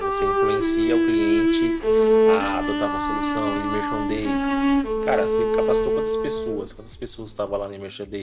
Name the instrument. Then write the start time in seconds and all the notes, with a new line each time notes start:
viola
0.00 G4
0.60 E4
1.82 A3
2.39 D4
4.24 C#4
4.84 A3